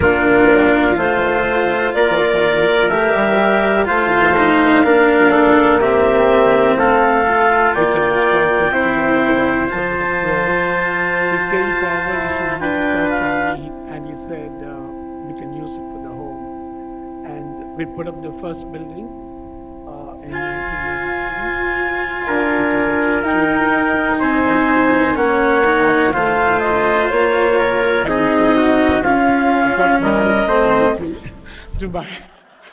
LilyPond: <<
  \new Staff \with { instrumentName = "clarinet" } { \time 4/4 \tempo 4 = 62 ais'4 c''4 d''4 e''4 | f''2 e''4 f''4 | g''2 a''2~ | a''4 g''8 f''8 g''2~ |
g''1~ | g''4 gis''2. | g''4 gis''4 fis''4 f''8 dis''8 | cis''4 dis''4 f''4 dis''4 | }
  \new Staff \with { instrumentName = "trumpet" } { \time 4/4 f'2 ais'2 | c''4 ais'8 a'8 g'4 a'4 | d''4 c''2.~ | c''4 b'4 c''2~ |
c''1~ | c''2. ais'4~ | ais'4 c''4 cis''4 c''4~ | c''8 ais'8 gis'8 fis'8 f'4 ais'8 c''8 | }
  \new Staff \with { instrumentName = "cello" } { \time 4/4 d'4 f'2 g'4 | f'8 dis'8 d'4 c'4. f'8~ | f'4 e'4 f'2~ | f'2 e'2~ |
e'1~ | e'4 f'2. | dis'2 cis'8 dis'8 f'4~ | f'4 dis'4 cis'4. c'8 | }
  \new Staff \with { instrumentName = "bassoon" } { \time 4/4 ais4 a4 ais4 a16 g8. | a4 ais2 a4 | ais4 c'4 f2 | f'8 e'8 d'4 c'2~ |
c'1~ | c'4 f'2 d'4 | dis'4 c'4 ais4 a4 | ais4 c'4 cis'4 g8 a8 | }
>>